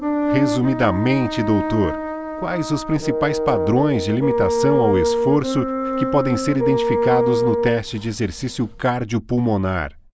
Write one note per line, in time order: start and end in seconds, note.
0.00 0.60 D4
0.62 2.99 D#4
2.99 4.19 D#3
4.19 5.39 A#3
5.40 6.58 C4
6.58 7.78 A#3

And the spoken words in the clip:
Resumidamente, doutor, quais os principais padrões de limitação ao esforço que podem ser identificados no teste de exercício cardiopulmonar?